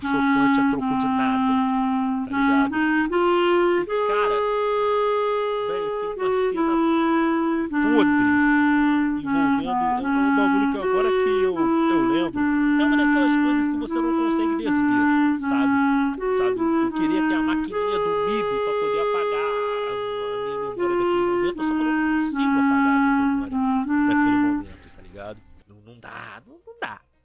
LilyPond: \new Staff \with { instrumentName = "clarinet" } { \time 4/4 \tempo 4 = 78 cis'4 c'2 cis'8 dis'8 | f'4 gis'2. | fis'8 e'4. d'2 | cis'8 b8 cis'4 fis'4 e'4 |
d'2 e'4 d'4 | cis'4 fis'8 e'8 dis'4 gis'4~ | gis'2. f'4 | dis'4 cis'4. c'8 d'4 | }